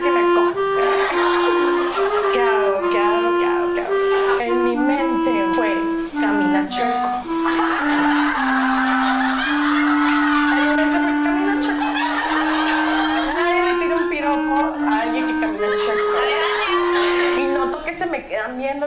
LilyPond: \new Staff \with { instrumentName = "clarinet" } { \time 4/4 \tempo 4 = 108 f'4 g'4 f'4. g'16 gis'16 | g'4 f'2 g'4 | f'8 d'8 e'2 d'4 | b4 e'4 d'4 c'4~ |
c'4 d'2.~ | d'2 dis'2 | f'4. dis'4 d'8 dis'4 | gis'2 f'2 | }